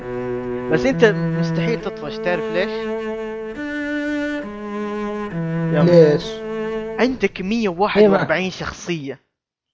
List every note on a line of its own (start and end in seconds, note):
0.00 0.88 B2
0.91 1.79 E3
1.79 3.55 A3
3.55 4.42 D4
4.42 5.31 G#3
5.31 6.19 E3
6.22 7.10 A3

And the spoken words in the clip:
بس أنت مستحيل تطفش تعرف ليش؟ ليش؟ عندك إيه 141 شخصية